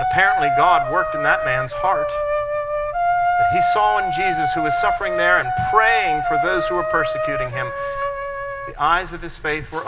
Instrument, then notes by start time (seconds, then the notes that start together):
flute
0.00 F#5
0.42 F5
0.83 D#5
1.70 D5
2.92 F5
3.76 F#5
4.56 F5
5.00 D#5
5.42 F#5
6.24 F5
6.45 D#5
7.51 C#5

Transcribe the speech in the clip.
apparently, God worked in that man's heart that he saw in Jesus, who was suffering there and praying for those who were persecuting him the eyes of his faith were